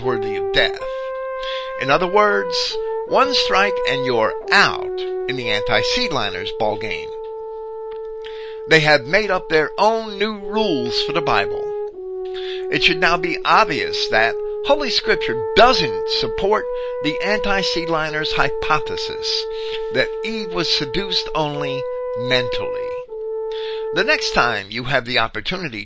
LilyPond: \new Staff \with { instrumentName = "horn" } { \time 4/4 \tempo 4 = 78 g'4 c''2 b'8 a'8 | b'4. a'16 g'16 fis'4 b'4 | a'1~ | a'4. gis'2 fis'8~ |
fis'4. gis'2 a'8~ | a'4. b'2 a'8~ | a'1 | b'2 a'2 | }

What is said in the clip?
worthy of death. In other words, one strike and you're out in the anti-seedliners ball game. They have made up their own new rules for the Bible. It should now be obvious that Holy Scripture doesn't support the anti-seedliners hypothesis that Eve was seduced only mentally. The next time you have the opportunity